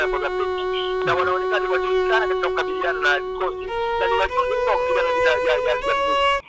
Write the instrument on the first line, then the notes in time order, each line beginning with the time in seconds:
violin
0.00 F#4
3.67 A#4
4.28 B4
5.81 C#5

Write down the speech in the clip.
ya Mozambiki, na wanaonekana ni wajuzi sana katika kukabiliana na vikosi na ni wajuzi mno kupigana vita ya ya mjini.